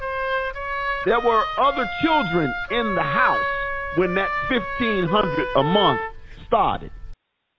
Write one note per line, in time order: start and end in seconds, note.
0.00 0.53 C5
0.54 1.07 C#5
1.08 1.61 D#5
1.62 2.68 F5
2.68 4.01 C#5
4.01 4.53 D5
4.53 5.05 C#5
5.05 5.58 B4
5.59 6.12 A4